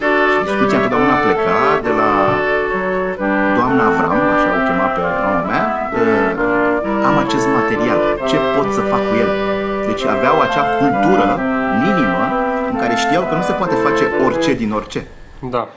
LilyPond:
<<
  \new Staff \with { instrumentName = "flute" } { \time 4/4 \tempo 4 = 132 d''4. e''8 fis''4 e''4 | d''2 cis''4 b'4 | a'4 d''4 e''4 d''4 | e''2 d''2 |
cis''4 d''4 e''4 d''4~ | d''2 e''4 f''4~ | f''4 e''2. | f''4 e''8 d''8 c''4 b'4 | }
  \new Staff \with { instrumentName = "oboe" } { \time 4/4 a'4 b'8 cis''8 d''4 cis''4 | a'2. g'4 | fis'4 g'2 f'4 | e'4 a'4 f'4 ais'4 |
a'4. b'8 c''4 b'4~ | b'2 c''2 | b'4 g'2. | a'4 b'4 a'4. gis'8 | }
  \new Staff \with { instrumentName = "clarinet" } { \time 4/4 fis'4 g'4 a'4. g'8 | fis'2. d'4 | c'4 d'4 c'2 | b4 cis'4 d'4 e'4~ |
e'4 f'4 g'2~ | g'2. a'4 | d'4 c'2.~ | c'4 b4 e'4 f'8 e'8 | }
  \new Staff \with { instrumentName = "bassoon" } { \time 4/4 d'4 g4 d4 a4 | d2 fis4 g4 | a4 b4 c'2 | gis4 a4 ais4 g4 |
a4 d4 c4 g4~ | g2 c'8 b8 a4 | g4 c4 c'4 b4 | a4 gis4 a4 d8 e8 | }
>>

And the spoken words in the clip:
Și discuția întotdeauna pleca de la doamna Avram, așa o chema pe mama mea, uh, am acest material, ce pot să fac cu el? Deci aveau acea cultură minimă în care știau că nu se poate face orice din orice. Da.